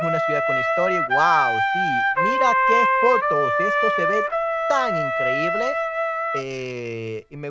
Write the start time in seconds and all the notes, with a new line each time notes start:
0.00 E5
1.09 G5
2.16 C5
3.21 D5
4.31 E5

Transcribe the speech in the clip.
una ciudad con historia. Wow, sí. Mira qué fotos. Esto se ve tan increíble. eh, y me